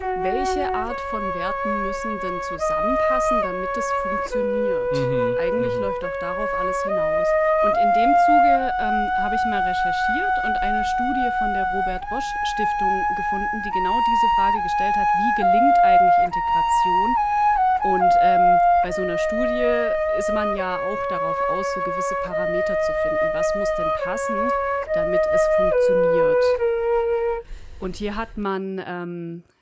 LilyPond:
\new Staff \with { instrumentName = "flute" } { \time 4/4 \tempo 4 = 70 fis'4 cis''2 dis''4 | cis''4 b'2 cis''4 | dis''4 f''4 fis''2~ | fis''2 gis''2 |
ais''4 gis''4 f''4 ais''4 | gis''8 fis''16 gis''16 f''4 dis''2 | cis''2 dis''2 | cis''4 dis''4 b'4 ais'4 | }